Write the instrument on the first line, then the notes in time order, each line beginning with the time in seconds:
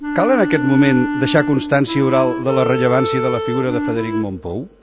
clarinet
0.00 D4
1.85 E4
2.45 A4
3.66 D4
3.94 E4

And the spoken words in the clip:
Cal en aquest moment deixar constància oral de la rellevància de la figura de Frederic Montpou?